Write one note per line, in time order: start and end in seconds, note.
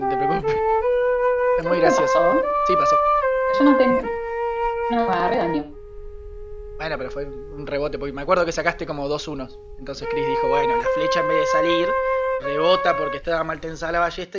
0.00 0.40 G4
0.43 0.81 A4
0.81 1.61 B4
1.64 2.42 C5
2.42 3.21 D5
3.21 4.01 C5
4.02 5.62 A#4
5.62 10.02 G#4
10.02 10.82 A#4
10.84 12.42 C5
12.42 13.22 C#5